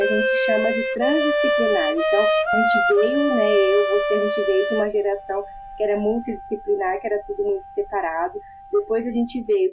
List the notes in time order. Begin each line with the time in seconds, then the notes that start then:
0.00 C5
1.00 D5
1.96 D#5
2.45 F5
2.95 D5
4.87 G5